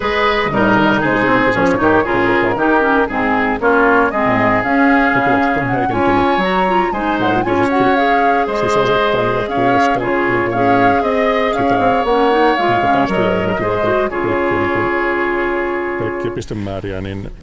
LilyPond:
<<
  \new Staff \with { instrumentName = "flute" } { \time 4/4 \tempo 4 = 117 dis''2 c''4 cis''4 | ais'2 gis'4 cis''4 | dis''4 f''2 fis''8 gis''8~ | gis''8 ais''4 gis''8 fis''8 gis''8 fis''8 f''8~ |
f''8 dis''2 f''4 cis''8~ | cis''8 f''4 dis''4 f''4 fis''8~ | fis''8 f''4 dis''2 cis''8~ | cis''1 | }
  \new Staff \with { instrumentName = "oboe" } { \time 4/4 b'4 ais'4 gis'4. g'8 | gis'4 g'4 gis'4 f'4 | gis'2.~ gis'8 cis''8~ | cis''4. c''4 cis''4.~ |
cis''8 c''2 cis''4 gis'8~ | gis'8 cis''4 dis''4 cis''4.~ | cis''2~ cis''16 ais'16 c''4 gis'8~ | gis'1 | }
  \new Staff \with { instrumentName = "clarinet" } { \time 4/4 gis'4 dis'2 cis'8 dis'8 | f'4 dis'8 cis'8 c'4 cis'4 | c'4 cis'2~ cis'8 f'8~ | f'8 fis'8 f'8 dis'4 f'8 fis'8 gis'8~ |
gis'2.~ gis'8 f'8~ | f'8 gis'2. cis'8 | dis'8 f'8 cis'8 ais'4 gis'8 fis'8 f'8~ | f'1 | }
  \new Staff \with { instrumentName = "bassoon" } { \time 4/4 gis4 g4 gis8 c'8 f8 dis8 | cis4 dis4 gis,4 ais4 | gis4 cis'4 cis4. cis'8~ | cis'8 fis4 gis4 cis'4.~ |
cis'8 gis2 cis'4 cis8~ | cis8 cis'4 c'4 cis'8 c'8 ais8~ | ais8 gis4 fis4 gis4 cis8~ | cis1 | }
>>